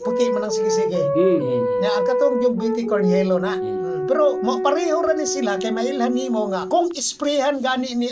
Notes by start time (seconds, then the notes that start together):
0.00 B4
0.47 A4
0.93 C#5
1.39 B4
2.57 A4
2.82 G#4
3.27 F#4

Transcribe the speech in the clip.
puti man ang sige-sige. Mm. Nya ang katong yung BT corn yellow na. Mm. Pero mo pareho ra ni sila kay mailhan nimo nga kung isprehan gani ni